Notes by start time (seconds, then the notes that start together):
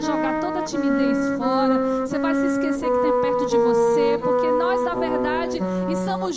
0.00 D#4
0.71 C#4
1.39 C4
2.08 C#4
2.81 B3
3.49 A#3
4.20 B3
4.91 B2
5.58 F#3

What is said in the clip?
jogar toda a timidez fora, você vai se esquecer que tem perto de você, porque nós na verdade estamos